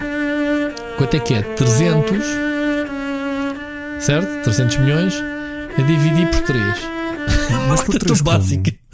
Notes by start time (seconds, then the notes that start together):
0.00 D4
0.70 A#3
1.42 A3
2.17 D4
2.86 C#4
3.55 D4
5.72 E4
6.42 F4
6.80 E4
7.16 D4
7.50 C4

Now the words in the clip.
Quanto é que é? 300, certo? 300 milhões a dividir por 3. Mas por 3 básico.